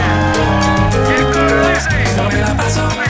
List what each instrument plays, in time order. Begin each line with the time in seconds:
0.00 bassoon G#3, clarinet D#4, oboe C5, flute G#5
0.44 bassoon G3, oboe C#5
0.91 bassoon C4, clarinet G#4, oboe D#5
1.33 bassoon C#4, oboe C#5, flute E5